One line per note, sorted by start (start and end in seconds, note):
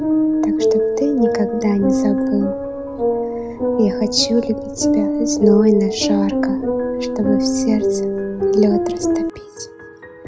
0.00 0.58 D#4
0.58 1.16 A3
1.16 1.76 A#3
1.81 2.41 C4
2.41 2.98 C#4
2.98 3.58 A#3
3.59 4.17 B3
4.17 4.77 C#4
4.80 5.39 D4
5.39 5.99 A3
6.00 6.30 D4
6.30 6.60 C4
6.62 7.22 B3
7.22 7.79 C4
7.79 8.39 G3
8.39 8.69 G4
8.69 8.99 F4
9.02 9.30 E4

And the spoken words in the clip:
так чтоб ты никогда не забыл. Я хочу любить тебя знойно-жарко, чтобы в сердце лед растопить.